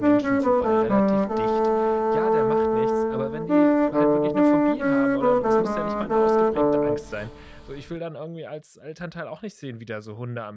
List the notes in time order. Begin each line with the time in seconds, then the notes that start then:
0.00 D4
0.22 C#4
0.42 B3
0.62 A3
0.88 G3
1.28 A3
3.47 D4
3.91 D3
4.33 D4
4.78 C#4
5.19 B3
5.42 A3
5.63 G#3
6.08 A3
6.54 D3